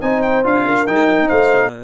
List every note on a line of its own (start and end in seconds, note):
0.00 0.44 C4
0.00 0.43 D#4
0.00 0.65 C5
0.00 0.22 G#5
0.22 0.43 G5
0.43 0.86 D4
0.43 0.86 F4
0.43 0.87 F5
0.65 1.27 A#4
0.86 1.29 D#4
0.86 1.69 D#4
0.86 1.28 G5
1.27 1.69 A3
1.27 1.69 C5
1.27 1.69 F5